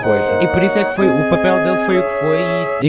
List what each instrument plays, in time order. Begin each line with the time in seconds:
0.00 tuba G#3, trombone D#4, horn C5, trumpet F#5
0.26 tuba A#3
0.48 horn C#5
0.97 tuba C4, trombone G#4, horn D#5, trumpet G#5
1.89 tuba C#4, horn C#5, trumpet E5